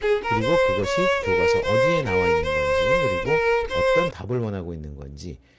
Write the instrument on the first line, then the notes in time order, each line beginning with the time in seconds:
violin
0.01 G#4
0.22 A#4
0.41 C5
0.83 C#5
1.23 A#4
1.62 C5
2.06 A#4
2.43 C5
3.24 A#4
3.69 C5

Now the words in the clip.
그리고 그것이 교과서 어디에 나와 있는 건지, 그리고 어떤 답을 원하고 있는 건지,